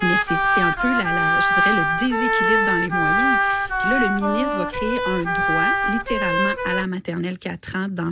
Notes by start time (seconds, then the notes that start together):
0.00 G#4
0.26 G4
0.76 F4
1.04 G4
2.10 A4
2.89 G4
3.68 F#4
4.20 D4
4.72 B4
5.24 G4
6.06 C5
6.56 B4